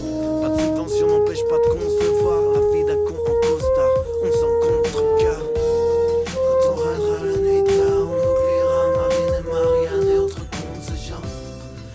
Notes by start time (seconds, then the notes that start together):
0.00 D#4
0.86 G#4
1.34 A#4
1.77 G#4
3.14 A#4
3.59 C5
4.05 A#4
4.92 A4
5.37 A#4
6.32 C5
6.76 A#4
6.95 G#4
7.20 G4
8.08 C5
9.44 B4
9.89 G4